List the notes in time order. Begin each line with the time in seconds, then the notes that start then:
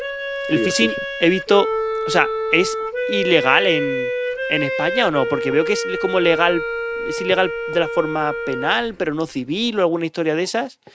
0.00 C#5
1.47 A4
2.93 B4
4.36 C5
5.12 A#4